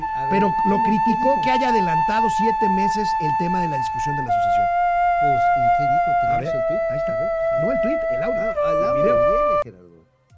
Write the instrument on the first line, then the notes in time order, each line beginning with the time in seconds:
flute
0.00 A5
4.27 F5
6.43 E5
8.55 D5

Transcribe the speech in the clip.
pero lo criticó que haya adelantado siete meses el tema de la discusión de la asociación. Pues, ¿y qué dijo? ¿Tenemos el tuit? Ahí está. No el tuit, el audio. Ah, el audio viene, Gerardo.